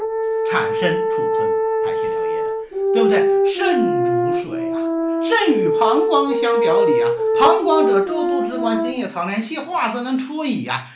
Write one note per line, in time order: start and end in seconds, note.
0.00 2.69 A4
2.71 3.55 G4
3.55 4.44 F4
4.47 5.37 E4
5.39 6.27 A4
6.27 7.16 A#4
7.16 7.61 A4
7.61 8.05 G4
8.05 8.50 F4
8.50 8.94 E4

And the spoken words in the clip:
产生、储存、排泄尿液的，对不对？肾主水啊。肾与膀胱相表里啊，膀胱者周督之官，津液藏连，气化则能出矣啊。